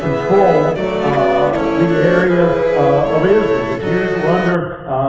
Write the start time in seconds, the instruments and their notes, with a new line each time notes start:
0.00 bassoon E3, cello B3, viola G#4, violin E5
0.74 bassoon F#3, cello A3, viola F#4, violin D5
1.15 bassoon G#3, cello B3
1.51 bassoon A3, cello C#4, viola E4, violin C#5
1.89 cello D4, viola F#4
2.27 bassoon E3, cello E4, viola G#4, violin B4
3.03 bassoon A3, viola A4, violin C#5
3.80 bassoon F#3, cello F#4, violin D#5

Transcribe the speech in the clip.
controlled uh, the area of Israel. The Jews were under